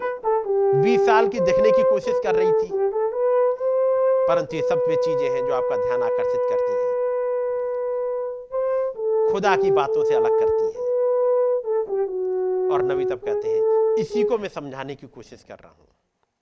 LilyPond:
\new Staff \with { instrumentName = "horn" } { \time 4/4 \tempo 4 = 134 b'8 a'8 g'2 c''4~ | c''8 b'8 a'4 g'8 a'8 b'4 | c''2 b'2~ | b'1~ |
b'2. c''4 | a'4 g'4 a'2 | b'2 a'8 g'8 fis'4~ | fis'4. gis'8 a'4. gis'8 | }